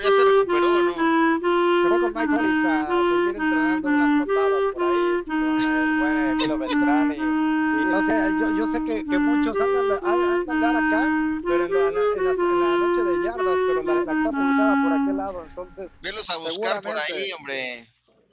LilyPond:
\new Staff \with { instrumentName = "clarinet" } { \time 4/4 \tempo 4 = 126 g'4 f'4 e'4 f'4~ | f'8 dis'16 d'16 dis'4 f'4 dis'4 | d'4 g'4 f'4 dis'4~ | dis'2 d'4 dis'4~ |
dis'2. d'4 | g'4 f'4 dis'2 | f'8 g'8 gis'8 fis'8 f'2 | fis'4 f'8 dis'8 cis'2 | }